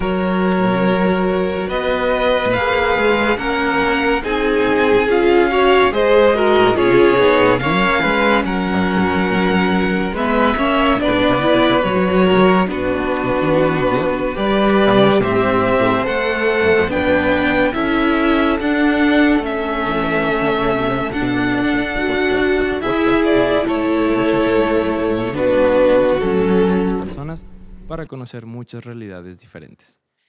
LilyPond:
<<
  \new Staff \with { instrumentName = "violin" } { \time 4/4 \tempo 4 = 71 cis''2 dis''4 f''4 | fis''4 gis''4 f''4 dis''4 | cis''4 f''4 fis''2 | e''4 d''4 cis''4 b'4~ |
b'4 d''4 e''4 fis''4 | g''4 e''4 fis''4 e''4~ | e''4 fis''2 e''8 d''8 | cis''2 b'4 a'4 | }
  \new Staff \with { instrumentName = "violin" } { \time 4/4 ais'2 b'2 | ais'4 gis'4. cis''8 c''8 ais'8 | gis'4 cis''8 b'8 ais'2 | b'8 cis''8 b'4. ais'8 fis'4~ |
fis'4 b'4 c''2 | b'4 a'2.~ | a'2. gis'4 | a'2 fis'2 | }
  \new Staff \with { instrumentName = "viola" } { \time 4/4 fis'2. gis'4 | cis'4 dis'4 f'8 fis'8 gis'8 fis'8 | f'8 dis'8 cis'2. | b8 cis'8 d'8 e'8 fis'4 d'4~ |
d'4 g'2 a'4 | d'4 e'4 d'4 cis'4~ | cis'4 d'4 fis'4 e'4~ | e'2 d'4 cis'4 | }
  \new Staff \with { instrumentName = "cello" } { \time 4/4 fis2 b4 ais8 gis8 | ais4 c'4 cis'4 gis4 | cis'8 b8 ais8 gis8 fis2 | gis8 ais8 b4 fis4 b4~ |
b4 g4 c'4 a4 | b4 cis'4 d'4 a4~ | a4 d'2 e'4 | a2 b4 fis4 | }
>>